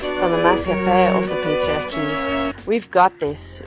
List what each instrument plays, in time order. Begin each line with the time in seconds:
0.00 cello B3, viola D4, violin F#4 D5
0.30 viola E4, violin G#4
0.63 cello F#3, viola F#4, violin A#4 C#5
1.27 cello B3, violin B4 D5
1.89 cello A#3, viola C#4, violin C#5 E5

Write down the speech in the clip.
van de maatschappij of de patriarchie. We've got this.